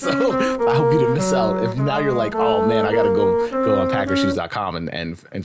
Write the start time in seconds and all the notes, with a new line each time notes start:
0.02 C#4
0.29 C4
0.58 A#3
1.17 F#3
1.76 G#3
2.31 A3
2.89 A#3
3.51 C4
4.05 C#4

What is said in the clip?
So I hope you didn't miss out. If now you're like, oh man, I gotta go go on packershoes.com and, and and